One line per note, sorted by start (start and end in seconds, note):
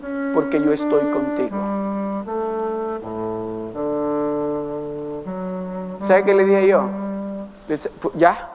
0.00 0.75 C#4
0.77 1.50 D4
1.50 2.25 G3
2.25 3.00 A3
3.00 3.73 A2
3.73 5.23 D3
5.25 5.99 F#3
5.99 7.49 G3